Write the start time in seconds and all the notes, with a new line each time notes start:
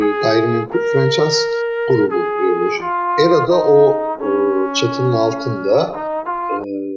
0.00 G#4
0.72 A#4
2.10 G#4
2.80 F4
3.49 D#4
4.18 C#4
5.94 D#4
6.25 F4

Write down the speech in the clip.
gayrimenkul franchise grubu Reoloji. ERA'da o e, çatının altında e,